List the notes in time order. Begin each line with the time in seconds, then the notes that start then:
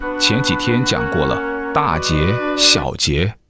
0.00 B3 D4 F#4 B4
0.93 A#3 C#4 C#5
1.89 G#3 F#4 B4 D5
2.38 D4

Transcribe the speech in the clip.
前几天讲过了。大劫、小劫，